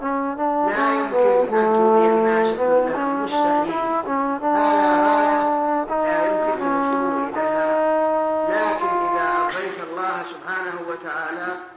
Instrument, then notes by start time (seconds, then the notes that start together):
trombone
0.00 C#4
0.37 D4
0.75 C#4
1.10 B3
1.48 A3
2.56 B3
2.95 C#4
3.30 D4
3.68 E4
4.05 C#4
4.41 D4
5.88 D#4
6.58 C#4
7.34 D#4
8.79 F4